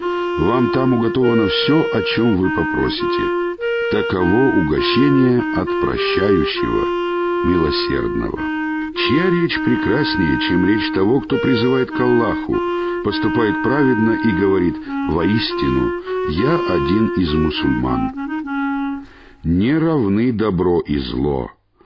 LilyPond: \new Staff \with { instrumentName = "clarinet" } { \time 4/4 \tempo 4 = 101 f'2 ais'2 | dis'4 f'4 ais'4 dis'4 | f'4 dis'8 f'8 g'4 f'4~ | f'2 dis'4 f'4 |
dis'2. ais'4 | dis'4 f'4 dis'2~ | dis'4 cis'8 dis'8 f'4 fis'8 f'8~ | f'4 fis'8 dis'8 c'8 cis'16 dis'16 cis'4 | }